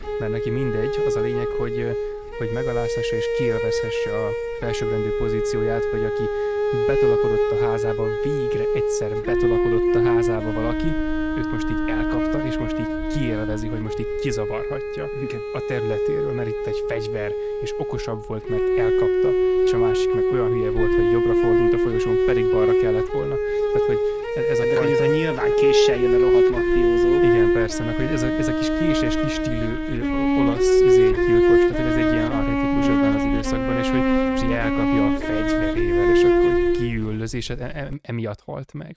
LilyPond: \new Staff \with { instrumentName = "viola" } { \time 4/4 \tempo 4 = 52 gis'2 ais'2 | gis'1 | f'4 dis'2. | gis'1 |
fis'2 f'4 fis'4 | gis'4 ais'4 gis'8 fis'8 f'4 | dis'2 cis'8 fis'8 f'8 dis'8 | cis'4 c'4 cis'8 dis'8 f'4 | }